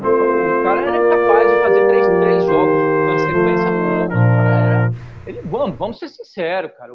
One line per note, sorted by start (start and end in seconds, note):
0.00 0.84 A3
0.00 0.82 C4
0.00 1.65 F4
0.00 0.85 C5
0.84 1.25 A#3
0.84 3.30 A#3
0.84 2.47 D5
1.25 1.66 A3
1.65 2.05 G3
1.65 3.29 G4
2.05 2.47 F3
2.47 3.29 D#3
2.47 4.09 C5
3.30 4.13 F3
3.30 4.10 A3
3.30 3.71 F4
3.72 4.10 D#4
4.09 4.95 A#2
4.09 4.93 F3
4.09 4.92 D4
4.09 4.92 A#4